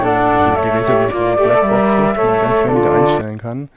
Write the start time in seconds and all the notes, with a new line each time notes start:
0.00 D4 A4 D5 F#5
0.54 A3 C#5 E5
0.85 G4
1.09 A#3 F4 D5
1.36 A3 G4
1.51 A4
1.61 G3 A#4 E5
2.15 A3 A4 C#5
2.67 D3 F4 A4 D5